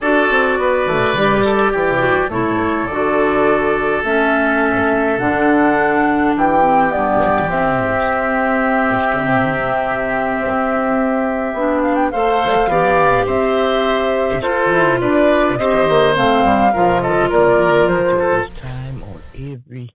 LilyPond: <<
  \new Staff \with { instrumentName = "flute" } { \time 4/4 \tempo 4 = 104 d''1 | cis''4 d''2 e''4~ | e''4 fis''2 g''4 | d''4 e''2.~ |
e''1~ | e''8 f''16 g''16 f''2 e''4~ | e''4 c''4 d''4 dis''4 | f''4. dis''8 d''4 c''4 | }
  \new Staff \with { instrumentName = "oboe" } { \time 4/4 a'4 b'4. a'8 g'4 | a'1~ | a'2. g'4~ | g'1~ |
g'1~ | g'4 c''4 d''4 c''4~ | c''4 a'4 b'4 c''4~ | c''4 ais'8 a'8 ais'4. a'8 | }
  \new Staff \with { instrumentName = "clarinet" } { \time 4/4 fis'2 g'4. fis'8 | e'4 fis'2 cis'4~ | cis'4 d'2~ d'8 c'8 | b4 c'2.~ |
c'1 | d'4 a'4 g'2~ | g'4 f'2 g'4 | c'4 f'2. | }
  \new Staff \with { instrumentName = "bassoon" } { \time 4/4 d'8 c'8 b8 a8 g4 e4 | a4 d2 a4~ | a4 d2 e4 | g,4 c'2. |
c2 c'2 | b4 a4 b4 c'4~ | c'4 f'8 e'8 d'4 c'8 ais8 | a8 g8 f4 ais4 f4 | }
>>